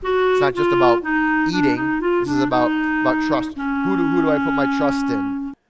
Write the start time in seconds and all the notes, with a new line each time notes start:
0.02 F#4
0.53 F4
1.02 D#4
1.51 D4
1.75 D#4
2.01 F4
2.26 D4
2.49 D#4
3.56 C#4